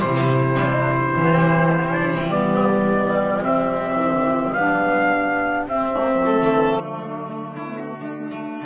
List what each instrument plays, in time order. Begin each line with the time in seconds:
0.00 double bass C3, saxophone E4, violin G4, trumpet C5
1.16 double bass E3
2.27 double bass G3, saxophone B3, trumpet D5
3.41 double bass C4, saxophone C4, trumpet E5
4.53 double bass B3, saxophone D4, trumpet F5
5.67 double bass C4, saxophone C4, trumpet E5
6.25 violin A4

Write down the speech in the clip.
yeah